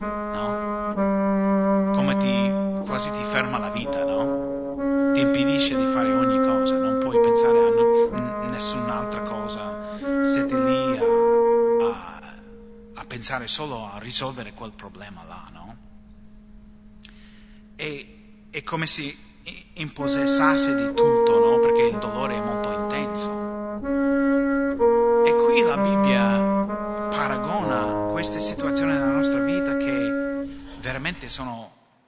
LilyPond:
\new Staff \with { instrumentName = "bassoon" } { \time 4/4 \tempo 4 = 63 gis4 g2 gis4 | cis4 cis'4 c'4. ais8~ | ais8 gis2 cis'8 c'8 ais8~ | ais8 gis2.~ gis8~ |
gis1~ | gis4 cis'4 ais4 gis4~ | gis4 cis'4 ais4 g4 | gis4 gis,4 cis'2 | }